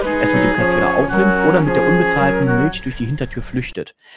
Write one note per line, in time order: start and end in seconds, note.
0.00 0.29 G#3
0.00 0.57 D#4
0.00 1.08 G#4
0.00 0.54 B4
0.31 0.56 F#3
0.56 1.09 F3
0.56 2.71 C#4
0.56 1.11 C#5
1.08 1.65 F#3
1.08 1.62 F#4
1.08 1.64 A#4
1.64 2.19 F3
1.64 2.15 G#4
1.64 2.46 G#4
2.15 2.73 F#3
2.15 2.68 A#4
2.46 2.73 F#4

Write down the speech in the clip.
es mit dem Kassierer aufnimmt oder mit der unbezahlten Milch durch die Hintertür flüchtet.